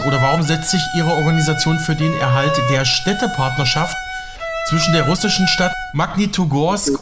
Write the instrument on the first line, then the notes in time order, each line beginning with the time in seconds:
violin
0.00 E5
0.43 F#5
2.00 C#5
2.80 F#5
4.39 E5
5.17 F#5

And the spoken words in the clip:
oder warum setzt sich Ihre Organisation für den Erhalt der Städtepartnerschaft zwischen der russischen Stadt Magnitogorsk